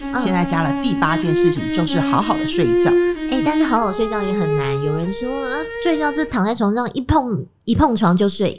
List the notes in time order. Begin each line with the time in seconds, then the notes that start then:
0.00 C#4
1.07 D#4
1.24 F4
1.57 D#4
1.87 C#4
2.21 D#4
2.52 F4
3.15 D#4
3.77 G#4
5.04 A#4